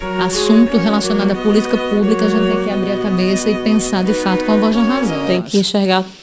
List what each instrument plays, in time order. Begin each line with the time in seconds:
0.00 cello F#3, viola F#4, violin A#4 C#5
0.32 cello G#3, violin G#4
0.68 cello A#3, viola C#4, violin F#4
1.02 cello F#3, viola A#3
1.34 viola B3, cello B3, violin D#5
2.02 cello F#3, viola A#3, violin C#5
2.67 cello B2, viola B3, violin D#5
4.03 cello B3, viola D#4, violin B4
4.71 cello A#3, viola C#4, violin C#5
5.06 violin D#5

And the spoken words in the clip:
assunto relacionado à política pública, a gente tem que abrir a cabeça e pensar de fato com a voz da razão. Tem que enxergar